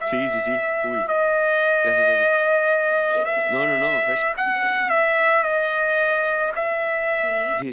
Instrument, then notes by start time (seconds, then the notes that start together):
trumpet
0.00 E5
1.07 D#5
3.25 E5
4.36 F#5
4.89 E5
5.42 D#5
6.55 E5